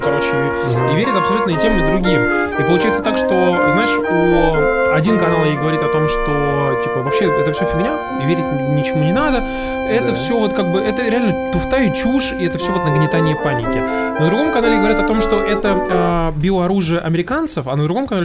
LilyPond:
<<
  \new Staff \with { instrumentName = "trumpet" } { \time 4/4 \tempo 4 = 119 ais'4. c''8 cis''4 dis''4 | f''4 g''4 gis''8 g''8 f''4 | g''4 f''4 dis''4 d''4~ | d''2 c''4 g''4~ |
g''1~ | g''1~ | g''4 a''2 e''8 f''8 | g''4 f''4 e''4 d''4 | }
  \new Staff \with { instrumentName = "horn" } { \time 4/4 f'2 ais'4 gis'8 g'8 | f'4 ais'4 c''4. ais'8~ | ais'4 c''4 a'4 ais'4~ | ais'2 c''4 d''4 |
c''1~ | c''1~ | c''2. g'8 a'8 | ais'8 a'2 g'8 fis'4 | }
  \new Staff \with { instrumentName = "trombone" } { \time 4/4 cis'4. dis'8 f'4 dis'4 | ais'8 gis'8 g'8 f'8 dis'4 f'4 | dis'8 d'8 c'4 f'2~ | f'1~ |
f'4 e'2.~ | e'1~ | e'4 f'4 c'8 d'8 e'4~ | e'4 d'4 cis'4 d'8 fis'8 | }
  \new Staff \with { instrumentName = "tuba" } { \time 4/4 ais2. c'4 | d'4 dis'8 d'8 c'4 d'4 | dis'4 a4 f4 ais4~ | ais2 a4 ais4 |
c'1~ | c'1~ | c'4 f8 g8 a8 ais8 c'4 | cis'4 d'4 a4 b8 a8 | }
>>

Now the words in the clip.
короче, и, и верит абсолютно и тем, и другим. И получается так, что, знаешь, у один канал ей говорит о том, что, типа, вообще это все фигня, и верить ни- ничему не надо. Это Да. все вот как бы, это реально туфта и чушь, и это все вот нагнетание паники. На другом канале говорят о том, что это э, биооружие американцев, а на другом канале,